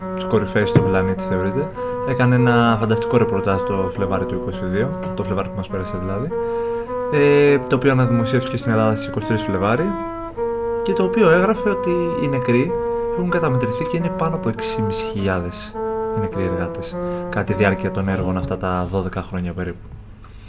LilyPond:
\new Staff \with { instrumentName = "bassoon" } { \time 4/4 \tempo 4 = 103 fis4 ais4 fis4 b4 | ais8 gis8 ais4 b8. b,4 fis16~ | fis4.~ fis16 gis4 ais4 b16~ | b8. b,4 c'4 cis'4 dis'16~ |
dis'8. e'4 ais2 b16~ | b4.~ b16 ais4 b4~ b16 | fis4 a4 gis4 a4 | e4 f4 fis4 cis4 | }